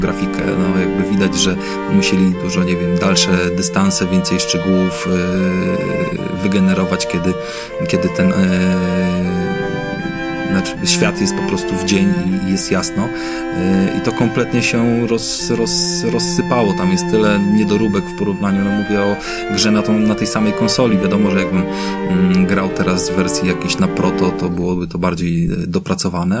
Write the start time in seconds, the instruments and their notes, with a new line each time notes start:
0.00 cello G3, viola A#3, violin D4 G4
1.15 viola C4
1.54 viola D4, violin G4 A#4
2.32 cello F3, viola F4, violin A4 C5
3.80 cello A#3, violin A#4 D5
5.35 violin C5
5.42 cello A3
6.14 cello A#3, violin A#4 D5
7.67 cello A3, violin C5
8.46 cello A#3, violin A#4 D5
9.21 cello B3, violin G4 G5
9.60 viola D4
10.00 cello C4, viola E4, violin C5
10.75 cello F3, viola F4, violin A5
11.13 cello G3
11.52 cello A3
11.89 cello F3
12.29 cello C4, viola E4, violin G5
15.37 cello F3, viola F4, violin A5
18.46 cello C4, viola D#4, violin G5
18.87 cello A#3
19.23 cello A3, viola F4, violin F5
19.61 violin D#5
19.99 cello A#3, violin D5
20.37 viola G4, violin A#4
20.77 cello F#3, viola D4, violin A4
21.19 violin C5
21.52 cello G3, violin G4 A#4
22.30 cello C3, viola D#4, violin A4
23.05 cello D3, viola D4, violin F#4
23.47 viola C4
23.82 cello G3, viola A#3, violin D4 G4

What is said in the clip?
grafikę. No jakby widać, że musieli dużo, nie wiem, dalsze dystanse, więcej szczegółów yy, wygenerować, kiedy, kiedy ten znaczy świat jest po prostu w dzień i, i jest jasno yy, i to kompletnie się roz, roz, rozsypało. Tam jest tyle niedoróbek w porównaniu, no mówię o grze na, tą, na tej samej konsoli. Wiadomo, że jakbym mm, grał teraz w wersji jakiejś na proto, to byłoby to bardziej dopracowane,